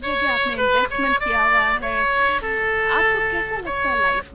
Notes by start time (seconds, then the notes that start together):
0.02 C#5
0.57 B4
0.90 C#5
1.20 D5
1.81 C#5
2.41 A4
3.65 C#5